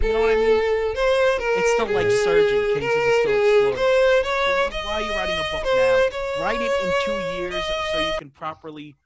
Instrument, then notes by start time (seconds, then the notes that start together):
violin
0.02 A4
0.94 C5
1.38 A#4
1.87 G#4
2.81 A#4
3.26 G#4
3.76 C5
4.23 C#5
4.71 D#5
5.63 C5
6.11 C#5
7.50 D#5